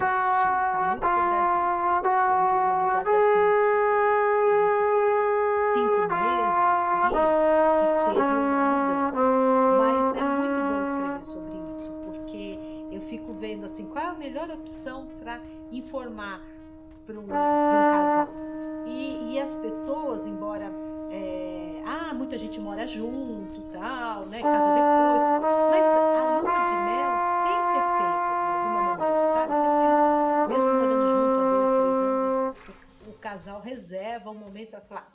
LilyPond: \new Staff \with { instrumentName = "trombone" } { \time 4/4 \tempo 4 = 59 fis'4 f'4 fis'4 gis'4~ | gis'2 f'4 dis'4 | cis'4 c'4 cis'4 dis'4~ | dis'1~ |
dis'4 d'4 dis'2~ | dis'1 | d'4 dis'4 f'2~ | f'8 dis'8 d'4 c'2 | }